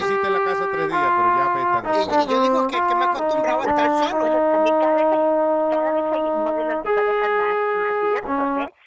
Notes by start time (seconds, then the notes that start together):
0.00 G4
0.91 F4
1.84 D#4
2.09 D4
2.26 C4
2.72 F4
3.17 D#4
3.65 D4
4.10 D#4
6.85 G#4
8.26 C#4